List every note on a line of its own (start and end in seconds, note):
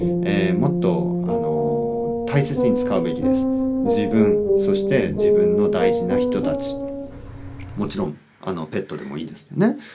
0.00 1.27 F3
1.27 2.56 A#3
2.56 3.20 B3
3.22 3.84 C4
3.84 4.14 A#3
4.14 4.45 G#3
4.45 5.10 G3
5.16 5.78 G#3
5.78 6.09 A#3
6.09 6.41 B3
6.42 7.06 C#4